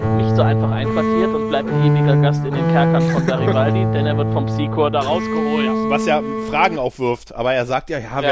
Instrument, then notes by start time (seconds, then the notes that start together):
double bass
0.00 A2
0.84 A3
1.69 D3
2.55 E3
3.38 A2
5.09 A3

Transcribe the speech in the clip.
nicht so einfach einquartiert und bleibt ewiger Gast in den Kerkern von Garibaldi, denn er wird vom Psychor da rausgeholt. ja, was ja Fragen aufwirft, aber er sagt ja, ja, wir Ja.